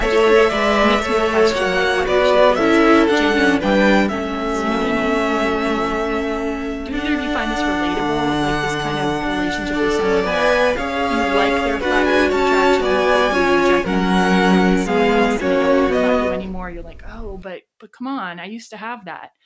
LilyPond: <<
  \new Staff \with { instrumentName = "violin" } { \time 4/4 \tempo 4 = 117 e''2. fis''4 | d''4 e''4 fis''4 g''4 | e''1~ | e''4. fis''2~ fis''8~ |
fis''1 | gis''4 f''2 fis''8 gis''8 | a''4 gis''2 fis''4~ | fis''4 f''4 cis''4 dis''4 | }
  \new Staff \with { instrumentName = "violin" } { \time 4/4 cis''4 d''4 cis''2 | b'4 a'2 b'4 | a'1~ | a'1~ |
a'2. d''4~ | d''4 cis''2 b'4 | cis''4 d''4 cis''4 ais'4~ | ais'4 gis'4 fis'2 | }
  \new Staff \with { instrumentName = "viola" } { \time 4/4 a'4 b'4 a'4 fis'4~ | fis'4 e'4 d'8 cis'8 d'4 | cis'1~ | cis'4. d'2~ d'8~ |
d'2. a'4 | b'4 gis'2 fis'4~ | fis'2 f'4 cis'4~ | cis'4 b4 cis'4 b4 | }
  \new Staff \with { instrumentName = "cello" } { \time 4/4 a4 gis4 a4 ais4 | b4 cis'4 d'4 g4 | a1~ | a4. d'2 d8~ |
d2 d'4. cis'8 | b4 cis'2 d'4 | cis'4 b4 cis'4 fis4~ | fis4 gis4 ais4 b4 | }
>>